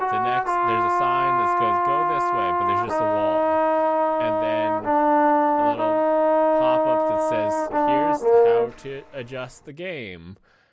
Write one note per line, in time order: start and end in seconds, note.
0.00 0.45 F#4
0.45 2.87 F4
2.89 4.83 D#4
4.84 5.77 D4
5.77 7.70 D#4
7.71 8.20 D4
8.20 8.68 A#3